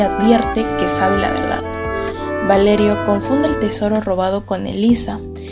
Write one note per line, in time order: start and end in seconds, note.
0.00 0.53 E4
0.00 0.57 G4
0.00 0.28 B4
0.00 0.55 G5
0.30 0.56 C#5
0.54 1.60 D4
0.54 1.89 A4
0.54 1.62 D5
0.54 1.60 F#5
1.60 2.13 A3
1.60 2.12 C#5
1.60 2.13 E5
1.89 2.15 G4
2.12 2.68 D3
2.12 2.67 F#4
2.12 2.65 A4
2.12 2.68 D5
2.66 3.21 G#3
2.66 3.73 E4
2.66 3.19 B4
2.66 3.19 E5
3.19 3.77 A3
3.19 3.74 A4
3.19 3.73 C#5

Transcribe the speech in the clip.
advierte que sabe la verdad. Valerio confunde el tesoro robado con Elisa